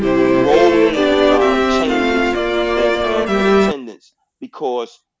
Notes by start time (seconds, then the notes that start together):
0.00 C3 E4 G4 C5
0.48 A3 F4 A4
0.71 E4
0.92 B3 D4 G4 D5
1.40 C4 E5
1.85 A3 F4 F5
2.34 A#3 D5
3.04 A3
3.26 G3 G4 E5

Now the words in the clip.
rolling um, changes in um, in attendance because,